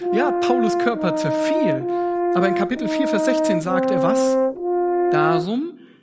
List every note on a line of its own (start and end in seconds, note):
0.00 0.90 F4
0.90 1.79 D#4
1.79 2.70 F4
2.74 3.63 D#4
3.63 4.54 C4
4.55 5.45 F4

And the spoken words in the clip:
Ja, Paulus Körper zerfiel, aber in Kapitel 4, Vers 16 sagt er was? Darum